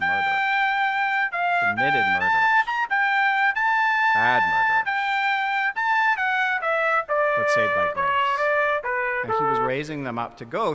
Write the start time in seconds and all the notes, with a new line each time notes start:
0.00 G5
1.31 F5
1.76 G5
2.20 A5
2.66 A#5
2.89 G5
3.54 A5
4.85 G5
5.75 A5
6.16 F#5
6.61 E5
7.08 D5
7.95 C#5
8.37 D5
8.84 B4
9.28 A4